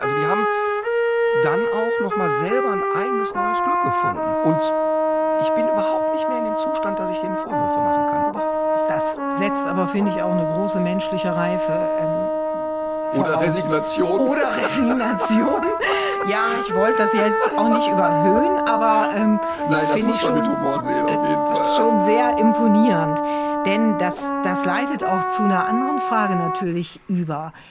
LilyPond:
\new Staff \with { instrumentName = "trombone" } { \time 4/4 \tempo 4 = 72 gis'4 ais'4. gis'8 g'4 | f'4 dis'2.~ | dis'4 d'4 dis'4 cis'4 | dis'1~ |
dis'2 e'4 g'4 | a'4 d'2 e'8 d'8 | e'4 d'2.~ | d'4 cis'4 fis'2 | }